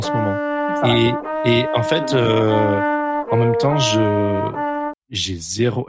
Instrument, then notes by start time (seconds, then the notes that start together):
trombone
0.02 D4
1.23 D#4
2.48 D4
3.26 A#3
3.70 D#4
4.54 D4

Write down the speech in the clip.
ce moment. Et, et en fait, euh, en même temps, je j'ai zéro.